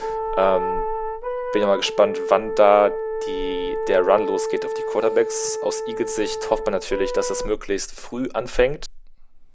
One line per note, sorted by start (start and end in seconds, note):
0.00 1.22 A4
1.22 1.83 B4
1.84 6.89 A4
6.89 7.50 B4